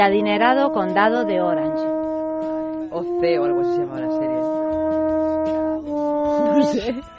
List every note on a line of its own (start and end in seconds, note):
0.00 2.90 D#4
2.95 3.89 F4
3.89 5.81 D#4
5.81 6.78 D4